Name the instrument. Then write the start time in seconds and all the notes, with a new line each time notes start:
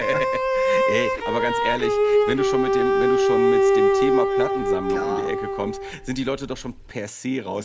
violin
0.00 C5
1.20 A#4
1.80 G#4
2.37 G4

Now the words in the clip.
Ey, aber ganz ehrlich, wenn du schon mit dem, wenn du schon mit dem Thema Plattensammlung Klar. um die Ecke kommst, sind die Leute doch schon per se raus.